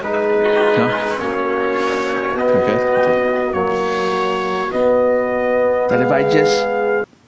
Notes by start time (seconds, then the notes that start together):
0.00 G#3 D#4 G#4 B4
1.18 A#3 C#4 F#4 C#5
2.34 B3 D#5
3.52 F#3 A#3 C#5
4.69 B3 D#5
5.89 G#3 G#4 F5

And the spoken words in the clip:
No? Okay. Okay that if I just